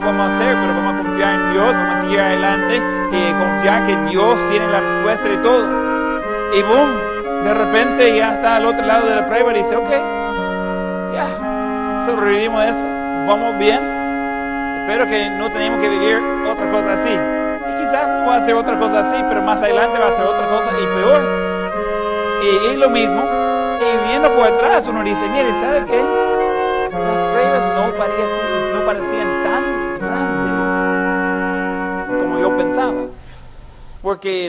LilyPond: <<
  \new Staff \with { instrumentName = "flute" } { \time 4/4 \tempo 4 = 58 ais'4 d''4. c''8 ais'4 | d''4 dis''2 f''4~ | f''2 dis''2 | f''2. cis''4 |
dis''4 f''4 fis''4 f''4 | dis''2 f''4 fis''4 | gis''4 fis''4 f''4 dis''4 | cis''4 ais'2 b'4 | }
  \new Staff \with { instrumentName = "oboe" } { \time 4/4 g'4 a'8 g'8 a'4 g'4 | gis'4. ais'8 c''4 cis''4 | gis'4 ais'2 gis'4~ | gis'1~ |
gis'2. cis''4~ | cis''4 c''4 cis''2 | c''4 ais'8 c''8 cis''4 c''4 | gis'4 fis'2. | }
  \new Staff \with { instrumentName = "clarinet" } { \time 4/4 d'2.~ d'8 dis'8 | f'4 dis'4 gis'2 | cis'2. c'4 | cis'2. f'4 |
dis'4 cis'4 dis'4 ais'8 gis'8 | ais'4 gis'2 ais'4 | dis'8 f'8 fis'4 gis'4. fis'8 | f'4 cis'2 d'4 | }
  \new Staff \with { instrumentName = "bassoon" } { \time 4/4 g4 fis2 g4 | f4 c'4 gis4 cis'4~ | cis'8 c'8 ais8 gis8 fis4 gis4 | cis2. cis'4 |
c'4 cis'4 c'4 ais8 gis8 | fis4 gis4 cis'8 c'8 ais4 | gis4 dis4 f8 fis8 gis4 | cis4 fis2 b,4 | }
>>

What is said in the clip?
vamos a hacer, pero vamos a confiar en Dios, vamos a seguir adelante y confiar que Dios tiene la respuesta de todo. Y boom, de repente ya está al otro lado de la prueba y dice, ok, ya, sobrevivimos eso, vamos bien. Espero que no tenemos que vivir otra cosa así. Y quizás no va a ser otra cosa así, pero más adelante va a ser otra cosa y peor. Y, lo mismo, y viendo por atrás uno dice, mire, ¿sabe qué? Las pruebas no parecían, tan grandes como yo pensaba. Porque